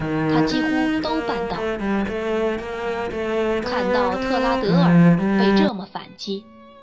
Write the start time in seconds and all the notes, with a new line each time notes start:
0.00 D#3
0.50 D#4
1.03 A#3
1.55 A3
1.79 G3
2.08 A3
2.59 A#3
3.11 A3
3.63 B3
4.12 C4
4.67 F3
5.18 G3